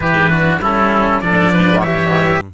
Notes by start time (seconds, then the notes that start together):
0.00 E3 E4 G4 B4
0.29 D4 F#4
0.59 G3 C#4 E4 A4
1.20 F3 D4 A4 D5
1.52 B4
1.80 E3 G4 C#5 E5